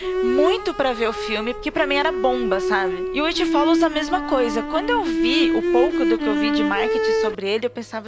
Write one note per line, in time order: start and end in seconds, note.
0.01 0.57 F#4
0.57 1.72 G#4
1.75 3.33 F#4
3.35 3.91 E4
3.91 5.03 D4
5.03 5.61 E4
5.61 5.90 F4
5.91 6.19 E4
6.19 6.73 D4
6.73 7.31 A4